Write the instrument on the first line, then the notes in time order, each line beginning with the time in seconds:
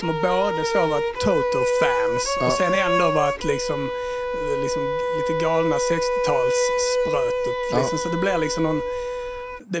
violin
0.00 A#4
1.15 B4
2.25 C#5
3.40 B4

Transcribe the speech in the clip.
de har både så varit Toto-fans och sen ändå varit liksom, eh, liksom lite galna 60-talssprötet. Liksom. Så det blir liksom någon, det